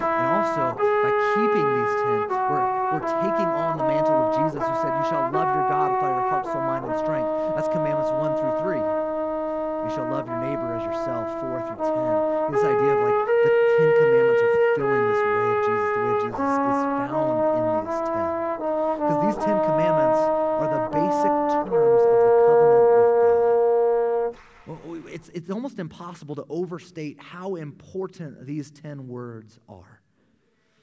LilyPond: \new Staff \with { instrumentName = "trombone" } { \time 4/4 \tempo 4 = 79 e'4 gis'2 fis'4 | e'4 dis'4 e'4 fis'4~ | fis'8 e'8 dis'2.~ | dis'4. e'2 dis'8~ |
dis'8 gis'4 ais'2 gis'8~ | gis'4. cis'4 dis'4 e'8~ | e'8 dis'8 d'8 dis'2 d'8~ | d'8 ais2.~ ais8 | }